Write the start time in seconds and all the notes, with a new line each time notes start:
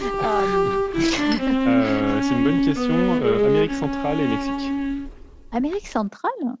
0.00 G4
0.93 E4
1.17 D4
1.38 C4
1.85 C#4
2.75 B3
3.21 G#3
3.67 C#4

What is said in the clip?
Euh, Euh, c'est une bonne question. Euh, Amérique centrale et Mexique. Amérique centrale?